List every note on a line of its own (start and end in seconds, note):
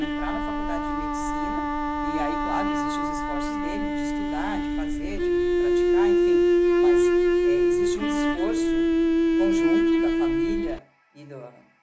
0.00 5.17 D4
5.17 7.97 F4
8.00 8.37 D4
8.37 10.77 E4